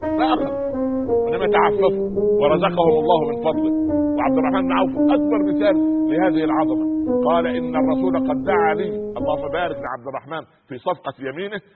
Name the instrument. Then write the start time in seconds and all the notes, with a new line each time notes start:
tuba
0.02 D#4
0.38 C#4
0.72 C4
1.07 A#3
1.39 G#3
1.75 G3
2.15 G#3
2.49 F3
2.84 A#3
3.52 D#4
3.88 D4
4.23 C4
4.96 D4
5.64 D#4
7.06 B3
7.74 C4
8.46 G#3
9.19 C#4